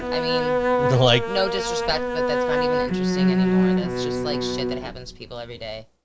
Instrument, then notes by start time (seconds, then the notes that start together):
cello
0.00 B3
0.94 A#3
1.91 B3
2.89 F#3
3.84 B2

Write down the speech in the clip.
I mean, like, no disrespect, but that's not even interesting anymore. That's just like shit that happens to people every day.